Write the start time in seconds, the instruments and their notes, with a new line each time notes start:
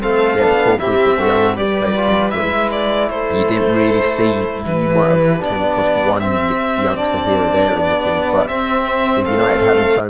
0.00 cello A3, trombone C4, viola A4, violin F5
0.38 cello B3, trombone D4
0.78 cello C4, trombone E4, viola G4, violin E5
1.19 trombone F#4, viola A4
1.54 cello G3, trombone G4, viola B4, violin D5
1.95 trombone F4
2.30 cello G#3, trombone E4, violin E5
2.71 violin D5
3.09 cello A3, viola A4, violin C5
4.64 cello E3, viola G4, violin B4
5.40 cello B3, trombone D4, violin D5
6.16 cello C4, trombone C4, violin E5
6.95 trombone D4, violin D5
7.72 cello B3
8.46 trombone C4, cello C4, violin E5
9.24 cello A3, viola A4, violin F5